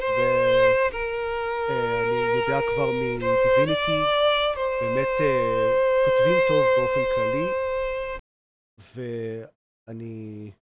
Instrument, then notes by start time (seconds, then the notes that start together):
violin
0.00 C5
0.91 A#4
3.21 C5
3.66 D5
4.55 C5